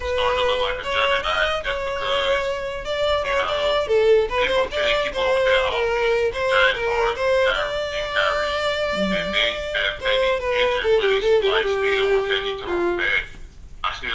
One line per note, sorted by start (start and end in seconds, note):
0.00 0.81 B4
0.83 1.22 C#5
1.22 1.63 D#5
1.64 2.84 C#5
2.84 3.24 D5
3.24 3.45 C#5
3.48 3.87 D5
3.87 4.28 A4
4.29 4.46 B4
4.46 4.67 C5
4.71 5.12 D5
5.13 5.70 C5
5.70 6.31 A#4
6.33 6.74 C5
6.74 7.15 A#4
7.15 7.53 C5
7.53 9.98 D5
10.00 10.40 C5
10.40 10.81 B4
10.83 11.01 A4
11.01 11.22 G4
11.22 11.42 A4
11.42 11.52 G4
11.52 11.62 A4
11.62 12.64 G4
12.66 13.07 F4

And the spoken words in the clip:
starting to look like a juggernaut just because, you know, people can't keep up with their offense with James Harden Kyrie, and Kyrie. Mm-hmm. And then have KD injured, but it's like still when KD comes back, I still